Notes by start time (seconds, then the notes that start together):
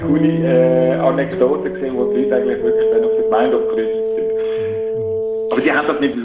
0.00 E3
1.29 F#3
1.93 G#3
2.59 A3